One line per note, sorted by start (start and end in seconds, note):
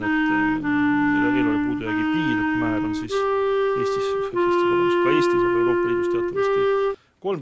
0.00 0.60 D#4
0.60 1.83 D4
1.83 3.07 D#4
3.08 4.32 G4
4.32 6.33 F4
6.33 6.94 G4